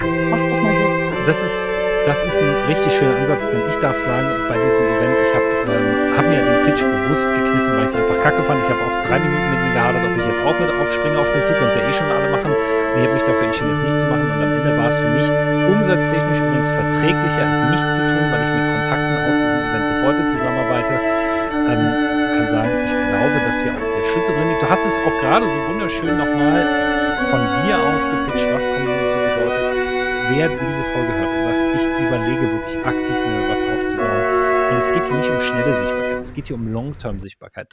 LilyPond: <<
  \new Staff \with { instrumentName = "violin" } { \time 4/4 \tempo 4 = 53 c''4 d''2 e''4 | c''4 d''4 e''4 f''4~ | f''4 d''2 cis''4 | d''2. fis''4~ |
fis''2 e''4 fis''4 | gis''4 a''2 fis''4~ | fis''4 d''16 fis''16 d''8 dis''16 fis''8. gis''4~ | gis''4 fis''4 e''4 dis''4 | }
  \new Staff \with { instrumentName = "trumpet" } { \time 4/4 c''2 b'2 | a'4 g'2 f'4 | a'4 ais'2 a'4~ | a'1~ |
a'1 | b'4 cis''2 a'4 | cis''4 b'2.~ | b'2 cis''4 b'4 | }
  \new Staff \with { instrumentName = "cello" } { \time 4/4 g'4 a'4 g'4 e'4~ | e'4 d'4 c'2 | f'2 g'4 e'4 | d'1~ |
d'2 e'4 d'4~ | d'4 e'2 d'4 | cis'4 fis'2 e'4~ | e'4 fis'2. | }
  \new Staff \with { instrumentName = "tuba" } { \time 4/4 e4 fis4 g4 gis4 | a4 b4 c'4 a4 | f4 ais4 g4 a4 | d1~ |
d4 d'4 cis'4 d'4 | b4 a2 d'8 cis'8 | b8 ais8 b2 e'4~ | e'4 dis'4 ais4 b4 | }
>>